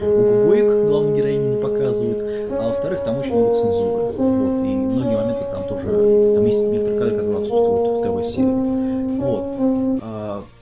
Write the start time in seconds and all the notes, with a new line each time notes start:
0.00 G#3
2.48 C#4
3.29 A#3
4.17 C4
5.00 C#4
5.86 G#3
7.49 A#3
8.36 C4
9.18 C#4
9.58 C4